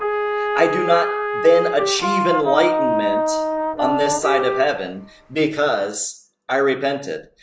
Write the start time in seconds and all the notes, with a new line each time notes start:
0.00 G#4
1.77 G4
2.01 F4
2.44 D#4
3.77 D4
4.23 G4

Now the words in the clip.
I do not then achieve enlightenment on this side of heaven because I repented.